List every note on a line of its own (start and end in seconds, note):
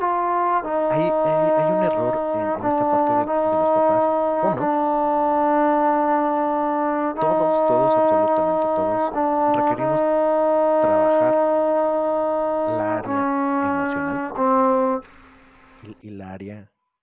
0.00 0.63 F4
0.63 2.59 D#4
2.62 3.26 D4
3.26 4.57 D#4
4.57 7.16 D4
7.16 9.11 D#4
9.14 9.77 D4
9.77 13.03 D#4
13.04 14.34 C#4
14.36 15.01 C4